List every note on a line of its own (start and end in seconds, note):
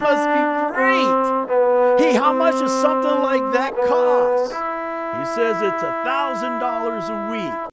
0.00 0.73 D4
0.74 1.47 C4
1.47 2.21 B3
2.21 3.71 C4
3.75 4.50 B3
4.50 7.69 E4